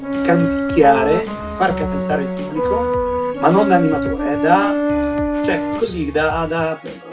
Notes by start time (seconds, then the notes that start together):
0.00 C#4
0.81 A3
1.26 G#3
1.67 F#3
2.54 B3
3.33 C#4
4.16 D4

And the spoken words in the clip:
canticchiare, far cantare il pubblico, ma non da animatore, eh, da, cioè così, da, da,